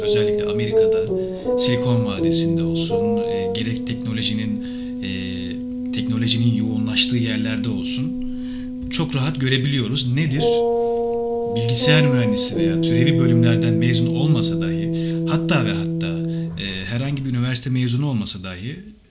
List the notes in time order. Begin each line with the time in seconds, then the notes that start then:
0.00 G#3
0.70 A3
1.08 F#3
1.45 B3
2.17 E3
2.89 A#3
3.58 B3
10.39 A#3
11.79 B3
12.54 E3